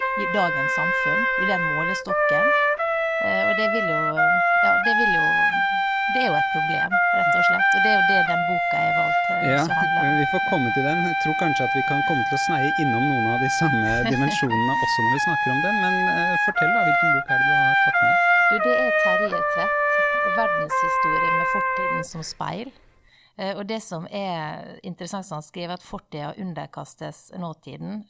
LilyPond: \new Staff \with { instrumentName = "trumpet" } { \time 4/4 \tempo 4 = 87 c''2. d''4 | e''2 f''4 gis''4 | g''2 f''4 g''4 | f''2 g''2~ |
g''1~ | g''8 gis''8 ais''4 gis''2 | f''4 g''4 f''4 dis''4 | d''2 c''2 | }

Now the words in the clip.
i, dagens samfunn, i den målestokken. Uh, og det vil jo, ja, det vil jo det er jo et problem, rett og slett. Og det er jo det den boka er valgt til ja, å handle om. Vi får komme til den. Jeg tror kanskje at vi kan komme til å sneie innom noen av de samme dimensjonene også når vi snakker om den. Men uh, fortell da, hvilken bok er det du har tatt med deg? Du, Det er Terje Tvedt, 'Verdenshistorie med fortiden som speil'. Uh, og det som er interessant, som han skriver, at fortida underkastes nåtiden.